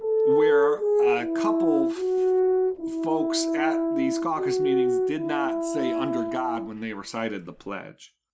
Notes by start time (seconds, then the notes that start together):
0.00 A4
0.78 G#4
1.17 E4
1.95 F#4
2.78 E4
4.36 F#4
5.14 E4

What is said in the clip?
where a couple f- folks at these caucus meetings did not say under God when they recited the pledge.